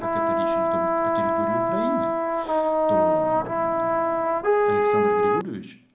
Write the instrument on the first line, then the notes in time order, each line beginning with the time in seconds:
trombone
0.00 E4
2.46 D#4
3.45 E4
4.44 G#4